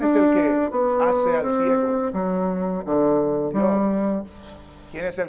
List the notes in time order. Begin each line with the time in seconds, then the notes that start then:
0.00 D4
0.71 B3
1.41 C4
2.13 F#3
2.85 D3
3.52 G3